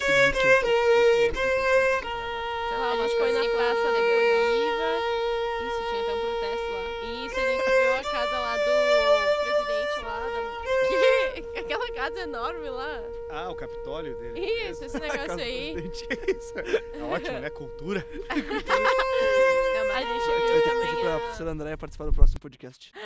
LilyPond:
\new Staff \with { instrumentName = "violin" } { \time 4/4 \tempo 4 = 90 cis''8 c''8 ais'4 c''4 ais'4~ | ais'1~ | ais'2. c''4 | d''2. ais'4 |
c''4 ais'2.~ | ais'1~ | ais'1 | c''2 ais'2 | }